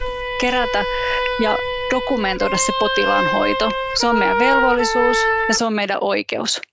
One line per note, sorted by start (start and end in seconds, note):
0.00 2.39 B4
2.39 3.99 C5
3.99 4.77 A#4
4.77 5.57 A4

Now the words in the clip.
kerätä ja dokumentoida se potilaan hoito. Se on meidän velvollisuus ja se on meidän oikeus.